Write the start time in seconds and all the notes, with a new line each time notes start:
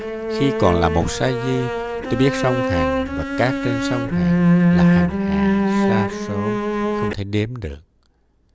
0.00 A3
1.01 A#3
2.04 C4
3.06 C#4
4.10 F3
5.09 G3
6.09 G#3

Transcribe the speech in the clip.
Khi còn là một sa di, tôi biết sông Hằng và cát trên sông Hằng là hằng hà sa số, không thể đếm được.